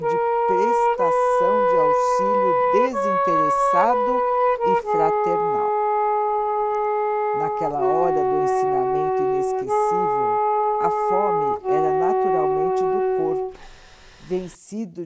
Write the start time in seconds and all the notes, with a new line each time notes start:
0.00 A#4
0.96 B4
2.91 C#5
3.86 B4
4.57 A#4
4.82 G#4
7.74 F#4
9.64 G#4
11.60 F#4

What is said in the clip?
de prestação de auxílio desinteressado e fraternal. Naquela hora do ensinamento inesquecível, a fome era naturalmente do corpo, vencido